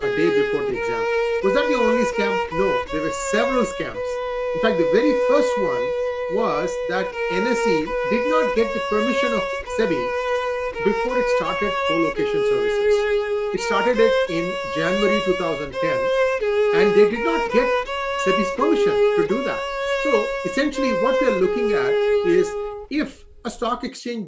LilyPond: \new Staff \with { instrumentName = "violin" } { \time 4/4 \tempo 4 = 84 gis'4 ais'4 b'4 ais'8 b'8 | cis''4. b'2~ b'8~ | b'2 ais'4 b'4 | cis''4. b'4. ais'8 b'8 |
cis''4 gis'2 ais'8 c''8 | cis''2 c''4 gis'4 | ais'8 b'8 cis''4 gis'4 cis''4~ | cis''4 c''4 gis'2 | }